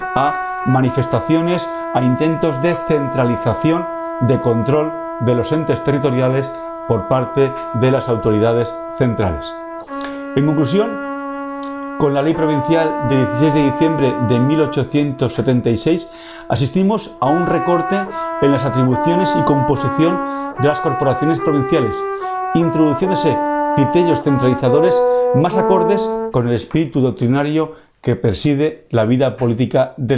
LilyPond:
\new Staff \with { instrumentName = "trombone" } { \time 4/4 \tempo 4 = 73 fis'4 e'2.~ | e'1~ | e'1 | cis'2. d'4~ |
d'2 e'2~ | e'4 fis'4 e'4 d'4 | cis'4 fis'4 g'4 fis'8 e'8 | d'4. cis'8 b4 a4 | }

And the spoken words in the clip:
a manifestaciones, a intentos de centralización, de control de los entes territoriales por parte de las autoridades centrales. En conclusión, con la ley provincial de 16 de diciembre de 1876 asistimos a un recorte en las atribuciones y composición de las corporaciones provinciales, introduciéndose criterios centralizadores más acordes con el espíritu doctrinario que preside la vida política de